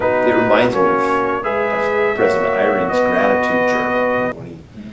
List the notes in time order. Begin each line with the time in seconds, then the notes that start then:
0.00 B3 D#4 F#4 B4
0.72 A#3 C#4 C#5
1.42 G#3 G#4 B4 E5
2.17 A#3 F#4 C#5
2.88 B3 B4 D#5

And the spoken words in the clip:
it reminds me of, of President Eyring's gratitude journal. You know, when